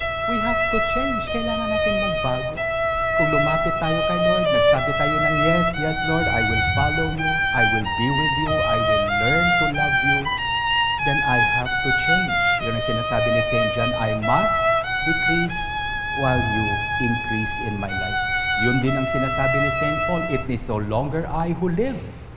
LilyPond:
\new Staff \with { instrumentName = "violin" } { \time 4/4 \tempo 4 = 94 e''2 dis''2 | e''2 dis''4 d''8 e''8~ | e''4 fis''2~ fis''16 g''8.~ | g''16 ais''4 dis''4 f''4 g''8. |
b''16 ais''4 gis''4 fis''4 f''8 dis''16~ | dis''2~ dis''16 e''4 fis''8.~ | fis''16 gis''2.~ gis''8. | fis''4. e''2~ e''8 | }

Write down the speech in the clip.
We have to change. Kailangan natin magbago. Kung lumapit tayo kay Lord, nagsabi tayo ng yes, yes Lord, I will follow you, I will be with you, I will learn to love you, then I have to change. Yun ang sinasabi ni St. John, I must decrease while you increase in my life. Yun din ang sinasabi ni St. Paul, it is no longer I who live,